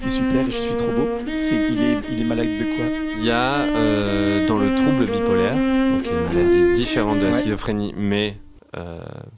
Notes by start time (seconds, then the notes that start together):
0.00 C4
0.51 A#3
1.27 D#4
1.75 D4
2.04 D#4
3.52 D4
4.06 D#4
4.56 C4
5.07 A#3
5.51 C4
6.05 A#3
6.32 F4
6.85 D#4
7.06 D4